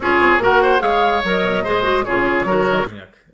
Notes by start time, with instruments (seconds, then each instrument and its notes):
0.00 bassoon C#4, clarinet F4, oboe G#4, flute C#5
0.20 bassoon C4
0.38 bassoon A#3, clarinet F#4, oboe A#4, flute F#5
0.62 oboe C5
0.79 bassoon G#3, clarinet G#4, oboe C#5, flute F5
1.24 bassoon F#3, clarinet A#4, flute D#5
1.63 bassoon G#3, clarinet G#4, oboe C5
1.82 clarinet F#4
2.04 bassoon C#3, clarinet F4, oboe G#4, flute C#5
2.44 bassoon F#3, clarinet F#4, oboe A#4